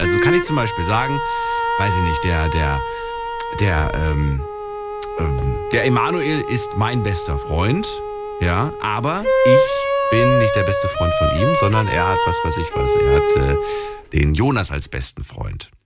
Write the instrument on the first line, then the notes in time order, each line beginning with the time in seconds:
violin
0.01 F4
0.46 A#4
4.37 G#4
9.23 C5
9.66 C#5
10.94 D#5
11.37 C#5
11.73 B4
11.83 A#4
12.70 G#4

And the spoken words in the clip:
Also kann ich zum Beispiel sagen, weiß ich nicht, der, der, der, ähm, ähm, der Emanuel ist mein bester Freund, ja, aber ich bin nicht der beste Freund von ihm, sondern er hat was weiß ich was. Er hat äh, den Jonas als besten Freund.